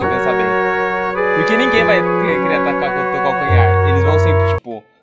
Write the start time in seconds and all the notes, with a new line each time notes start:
0.00 F#3 F#4 A#4 C#5
1.14 G#4 B4 D5
1.75 F3
2.04 C#5
2.28 F#3 C#4
2.85 F#4
3.46 F#2 A#4
4.03 E4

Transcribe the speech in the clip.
você pensar bem. Porque ninguém vai querer atacar com o teu calcanhar. Eles vão sempre, tipo,